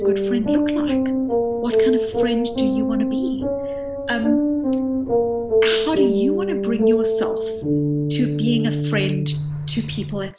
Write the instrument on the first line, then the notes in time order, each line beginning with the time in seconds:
tuba
0.00 G3
0.45 D4
0.87 C4
1.28 A#3
1.70 A3
2.14 A#3
2.55 C4
3.41 C#4
4.23 D4
4.63 C4
5.09 A#3
5.49 A3
5.94 G3
6.78 A3
7.62 D3